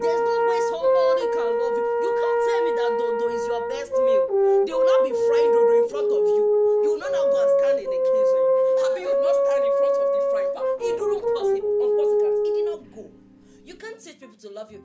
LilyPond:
\new Staff \with { instrumentName = "horn" } { \time 4/4 \tempo 4 = 150 ais'2 c''4 ais'4~ | ais'1~ | ais'4.~ ais'16 c''4 g'4 c''16~ | c''8. ais'2 gis'4~ gis'16~ |
gis'4. cis''2 c''8~ | c''2~ c''8 cis''4.~ | cis''2~ cis''8 c''8 ais'8 gis'8 | ais'8 g'8 gis'2. | }